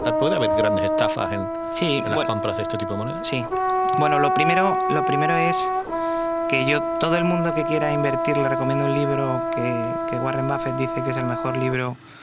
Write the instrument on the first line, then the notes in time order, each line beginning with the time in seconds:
trombone
0.00 D#4
1.16 E4
3.50 F#4
5.87 E4